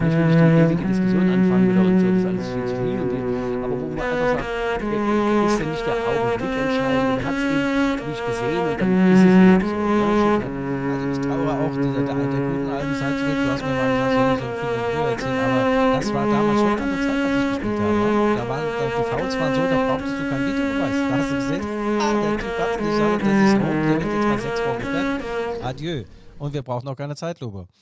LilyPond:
\new Staff \with { instrumentName = "cello" } { \time 4/4 \tempo 4 = 75 e4 fis2 b,4~ | b,4 b8 ais8 gis4 ais4 | c'4 cis'4 ais4 fis4 | gis4 cis2. |
cis'4 c'4 ais4 c'4 | gis4 cis'4 gis4 ais4 | c'4 cis'2 gis4 | ais8 gis8 g8 dis8 gis8 ais8 cis'8 ais8 | }